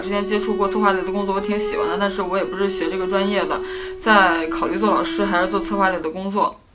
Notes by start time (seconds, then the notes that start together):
0.00 F#4
1.35 G#4
2.01 F#4
4.03 E4